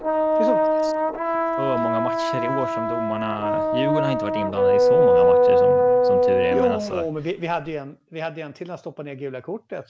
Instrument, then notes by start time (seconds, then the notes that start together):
trombone
0.00 D#4
1.14 E4
3.40 D#4
4.52 B3